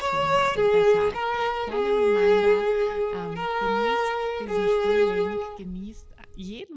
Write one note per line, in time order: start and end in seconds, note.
0.00 0.56 C#5
0.56 1.11 G#4
1.14 1.69 A#4
1.69 3.35 G#4
3.35 4.46 A#4
4.46 5.57 G#4